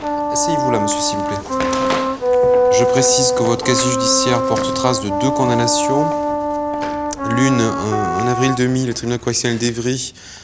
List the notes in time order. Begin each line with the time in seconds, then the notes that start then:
0.00 D4
1.48 C4
2.18 B3
3.63 C4
5.05 D4
7.16 C#4
7.90 F#4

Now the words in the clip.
Asseyez-vous là, monsieur, s'il vous plaît. Je précise que votre casier judiciaire porte trace de deux condamnations. L'une, en avril 2000, le tribunal correctionnel d'Evry,